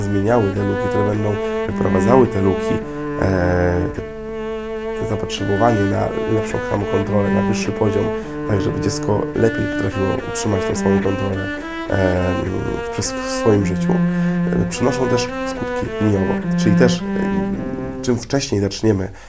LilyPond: \new Staff \with { instrumentName = "cello" } { \time 4/4 \tempo 4 = 106 d'8 cis'8 b4 a4 g4 | a4 d2 a4~ | a4. d'4 a4 b8 | a8 g4 a4 d4.~ |
d8 d'4 c'8 ais8 a8 g8 c'8 | d'8 e'8 d'8 c'8 ais4 c'4 | f2 b4 c'8 b8 | a8 g8 f4 g4 c4 | }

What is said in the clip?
zmieniały te luki, które będą wyprowadzały te luki, e, te te zapotrzebowanie na lepszą samokontrolę, na wyższy poziom, tak żeby dziecko lepiej potrafiło utrzymać tą samą kontrolę e, w, swoim życiu, e, przynoszą też skutki liniowo. Czyli też e, czym wcześniej zaczniemy